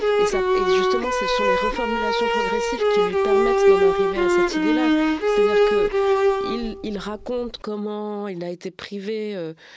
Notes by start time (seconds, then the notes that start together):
0.00 G#4
0.32 F#4
1.03 B4
1.74 A#4
2.78 G#4
3.12 G4
4.15 F4
4.51 D#4
5.20 G#4
5.91 G4